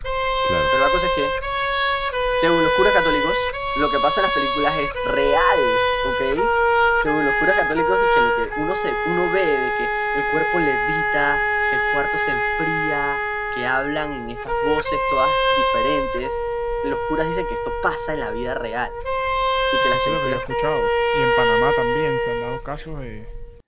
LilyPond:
\new Staff \with { instrumentName = "oboe" } { \time 4/4 \tempo 4 = 85 c''2 cis''4 b'4~ | b'4 cis''2 b'4~ | b'4 ais'4 gis'4 ais'4 | gis'1~ |
gis'1~ | gis'8 ais'8 c''2 ais'4~ | ais'2. c''4~ | c''4 ais'2. | }